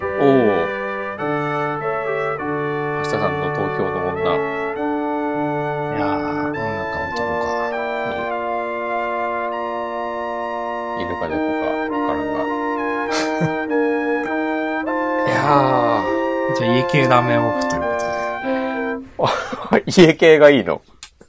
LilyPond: <<
  \new Staff \with { instrumentName = "trumpet" } { \time 4/4 \tempo 4 = 101 d''2 fis''4 e''4 | d''2. e''4 | fis''2. a''4~ | a''4 g''4 f''2 |
ais''2. g''4 | ais''4. gis''8 g''4 gis''4 | g''4 a''4 ais''2 | a''2 g''2 | }
  \new Staff \with { instrumentName = "horn" } { \time 4/4 b'2 d''4 cis''4 | a'1~ | a'1 | d''1~ |
d''2. ais'4~ | ais'1~ | ais'4 c''4 d''4 c''4~ | c''4 d''2 c''8 ais'8 | }
  \new Staff \with { instrumentName = "trombone" } { \time 4/4 g'2 a'4. g'8 | fis'2. cis'4 | d'2. e'4 | f'4 e'8. f'2~ f'16~ |
f'2. dis'4 | f'8 dis'8 f'4 dis'4 ais4 | dis'4 f'2 g'4 | f'2. e'4 | }
  \new Staff \with { instrumentName = "tuba" } { \time 4/4 g2 d4 a4 | d2 fis4 a4 | d'4 d4 d'4 cis'4 | ais1~ |
ais2. dis'4 | d'2 dis'4 d'4 | dis'2 d'4 e'4 | f'8 e'8 d'8 c'8 ais4 c'4 | }
>>